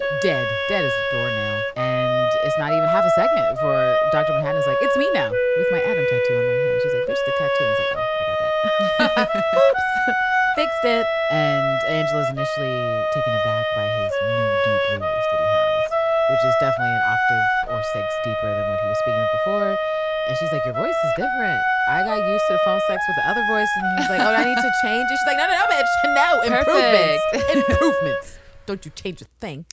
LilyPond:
\new Staff \with { instrumentName = "clarinet" } { \time 4/4 \tempo 4 = 68 cis''2 dis''4 e''4 | dis''4 cis''4 b'2 | cis''4 dis''4. e''8 fis''4 | e''2 dis''2 |
cis''4 dis''4 e''4 fis''4 | dis''2.~ dis''8 e''8 | fis''4 dis''4 gis''4 fis''4~ | fis''4 f''4 dis''4 cis''4 | }